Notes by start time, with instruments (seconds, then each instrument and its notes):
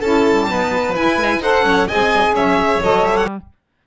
0.00 double bass C#4, saxophone E4, violin A4 A5
0.47 saxophone B3, double bass D#4, violin B4
0.94 double bass E4, saxophone E4, violin G#5
1.39 double bass D#4, saxophone A4, violin C5 F#5
1.61 double bass C#4, violin C#5
1.87 double bass C4, saxophone G#4, violin D#5 G#5
2.32 double bass C#4, violin C#5 E5
2.81 double bass F#3, saxophone A4, violin D#5
3.06 violin E5
3.16 violin F#5